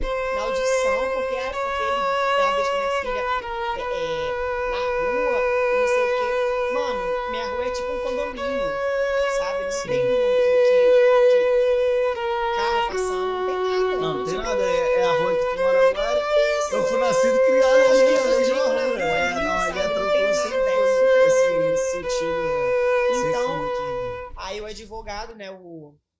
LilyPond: \new Staff \with { instrumentName = "violin" } { \time 4/4 \tempo 4 = 79 c''2 cis''2 | b'8 ais'8 b'2.~ | b'2. cis''4~ | cis''4 b'2. |
ais'4 fis'2 b'4~ | b'8 c''8 d''4 c''2~ | c''4 f''8 e''8 d''4 c''4~ | c''4 b'2. | }